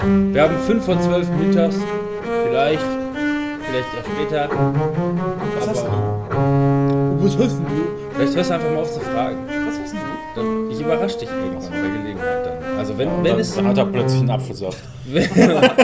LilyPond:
\new Staff \with { instrumentName = "double bass" } { \time 4/4 \tempo 4 = 133 g4 c'4 f4 g4 | gis4 ais4 c'4 d'4 | dis'4 gis4 cis8 dis8 f8 fis8 | gis4 gis,4 cis2~ |
cis4 gis4 cis'8 c'8 ais4 | c'4 d'4 dis'4 a4 | ais4 c'4 d'4 b4 | c'4 f4 g4 c4 | }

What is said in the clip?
Wir haben 5 vor 12 mittags, vielleicht, vielleicht auch später. Was Aber- hast denn du? Oh, Was hast denn du? Vielleicht hörst du einfach mal auf zu fragen. Was hast denn du? Dann, ich überrasche dich irgendwann so. bei Gelegenheit dann. Also wenn, Ja, und wenn dann, es. dann hat er plötzlich einen Apfelsaft.